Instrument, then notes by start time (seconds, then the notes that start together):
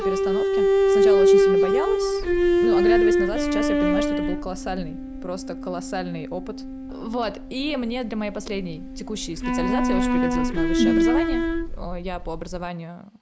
viola
0.00 G4
2.24 F4
3.32 D4
4.43 C4
9.41 B3
10.55 E4